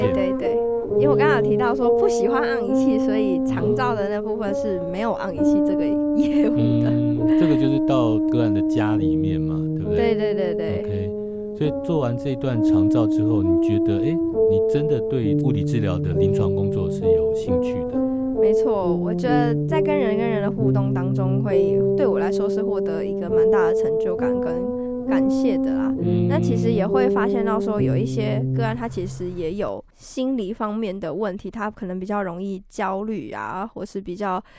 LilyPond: \new Staff \with { instrumentName = "tuba" } { \time 4/4 \tempo 4 = 67 c'8 ais8 gis4 ais4 c'4 | gis4 cis'4 d'2 | dis'2 dis4 gis4~ | gis4 cis'4 dis'4 e'4 |
a4 d4 g4 a8 b8 | c'8 a8 f8 d8 g4 c4 | g2 a4 b4 | c'4 f4 g4 c4 | }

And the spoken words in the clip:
对对对对，因为我刚刚有提到说不喜欢按仪器，所以长照的那部分是没有按仪器这个业务的。嗯，这个就是到个案的家里面嘛，对不对？对对对对。OK。所以做完这一段长照之后，你觉得，哎，你真的对物理治疗的临床工作是有兴趣的？没错，我觉得在跟人跟人的互动当中，会对我来说是获得一个蛮大的成就感跟感谢的啦。嗯，那其实也会发现到说，有一些个案他其实也有心理方面的问题，他可能比较容易焦虑啊，或是比较